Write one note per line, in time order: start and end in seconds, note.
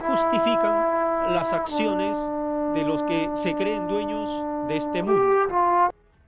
0.00 1.68 E4
1.68 5.06 D4
5.06 5.49 G4
5.49 5.90 F4